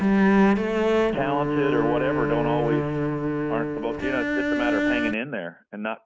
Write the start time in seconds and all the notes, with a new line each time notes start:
0.00 G3
0.56 A3
1.13 D3
4.00 D4